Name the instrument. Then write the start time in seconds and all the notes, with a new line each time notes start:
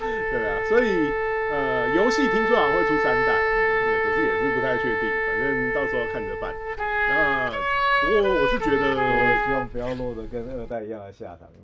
oboe
0.00 A4
6.77 G#4
7.52 C#5
8.23 B4
8.60 A4
8.96 G#4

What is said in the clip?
对啊，所以呃，游戏听说好像会出三代啊，嗯。对，可是也是不太确定，反正到时候看着办。那不过我是觉我得，希望不要落得跟二代一样的下场。